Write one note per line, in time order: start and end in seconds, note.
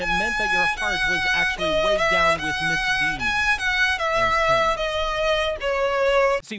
0.00 0.76 G#5
0.76 1.56 F#5
1.58 1.97 D#5
1.97 2.37 E5
2.38 3.18 F#5
3.19 3.58 G#5
3.58 3.98 F#5
3.98 4.76 E5
4.76 5.56 D#5
5.60 6.40 C#5